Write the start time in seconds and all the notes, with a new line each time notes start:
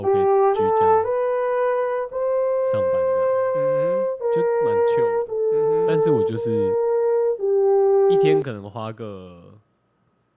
0.02 G4
0.55 A4
1.04 B4
2.11 C5
4.20 A#4
5.28 A4
6.33 A#4
7.38 G4